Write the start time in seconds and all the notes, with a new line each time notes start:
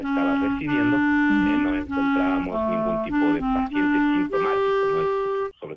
0.00 C#4
0.64 D4
1.87 C#4
2.49 A3
3.09 D4
3.38 C4
3.71 D4
4.29 G4